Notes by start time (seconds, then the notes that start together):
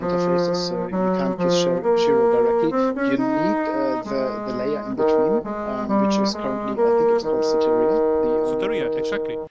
0.00 F3
0.91 F#3
1.37 F3
1.82 A#3
2.70 C4
2.95 C#4
3.17 D#4
4.04 G#3
4.96 D#3
5.44 G#3
5.87 G3
6.32 G#3
6.75 A#3
7.22 D#3